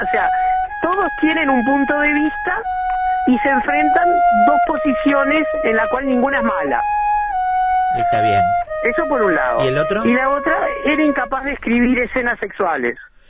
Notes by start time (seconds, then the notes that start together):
0.00 F#5
0.67 G#5
2.62 F#5
3.30 G#5
3.66 F#5
3.98 F5
4.65 D#5
6.00 C#5
6.66 G#5
7.31 F#5
7.97 F5
8.66 D#5
9.98 C#5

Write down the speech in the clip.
O sea, todos tienen un punto de vista y se enfrentan dos posiciones en la cual ninguna es mala. Está bien. Eso por un lado. ¿Y el otro? Y la otra era incapaz de escribir escenas sexuales.